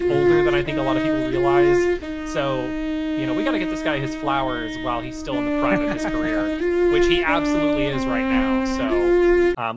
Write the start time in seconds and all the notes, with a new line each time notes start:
0.00 F4
0.66 D#4
1.32 F4
2.01 D#4
5.30 D4
5.96 D#4
6.59 F4
7.26 D4
7.91 C4
8.89 F4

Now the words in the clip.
mm-hmm. older than I think a lot of people realize. So, you know, we got to get this guy his flowers while he's still in the prime of his career, which he absolutely is right now. So, um,